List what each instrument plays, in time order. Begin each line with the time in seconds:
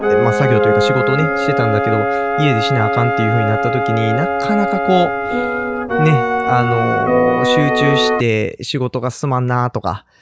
0.00 tuba G#3, trombone G#4, horn C5, trumpet F#5
0.59 trumpet F5
1.15 tuba C#4, horn C#5
5.31 tuba B3
5.87 tuba A#3, trombone F#4, trumpet F#5
7.05 tuba B3, horn B4, trumpet D#5
7.67 horn A4